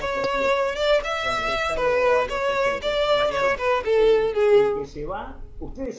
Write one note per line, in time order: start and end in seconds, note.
0.00 0.75 C#5
0.75 1.01 D5
1.04 1.76 E5
1.76 2.27 B4
2.29 2.80 C#5
2.82 3.31 D5
3.31 3.57 C#5
3.58 3.83 B4
3.84 4.33 A4
4.33 4.84 G#4